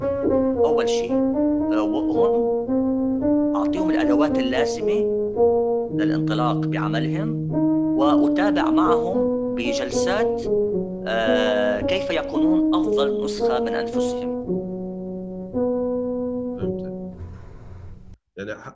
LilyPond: \new Staff \with { instrumentName = "tuba" } { \time 4/4 \tempo 4 = 112 cis'8 c'8 ais4 c'8 d'8 dis'4 | ais4 c'4 d'4 dis'8 d'8 | c'8 ais8 gis4 ais4 dis4~ | dis2 dis'4 d'4 |
dis'8 ais8 b4 cis'8 b8 ais8 gis8 | fis4 b4 cis'4 dis'4 | gis4 ais4 b4 fis4~ | fis4 b2 fis4 | }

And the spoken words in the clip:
أول شيء روقهم أعطيهم الأدوات اللازمة للانطلاق بعملهم وأتابع معهم بجلسات آه، كيف يكونون أفضل نسخة من أنفسهم. فهمتك. يعني